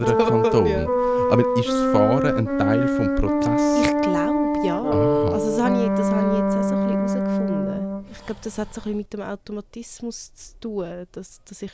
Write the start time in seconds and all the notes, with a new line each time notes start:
0.00 A3
0.84 B3
1.64 C4
2.43 C#4
3.23 D4
4.81 D3
5.62 G3